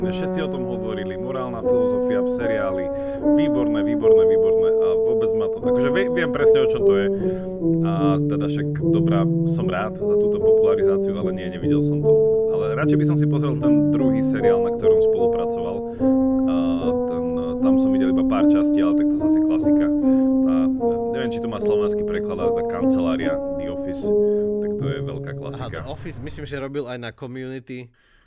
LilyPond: \new Staff \with { instrumentName = "tuba" } { \time 4/4 \tempo 4 = 75 fis2 b4 cis'4 | d'4 a2 b4 | a8 g8 fis8 e8 d4 e4 | fis8 gis8 a8 g8 fis8 d8 a4 |
d4 d'8 c'8 ais8 a8 ais4 | c'4 b4 c'4 d'4 | dis'8 d'8 c'4 ais4 gis4 | ais8 c'8 cis'4 gis4 cis4 | }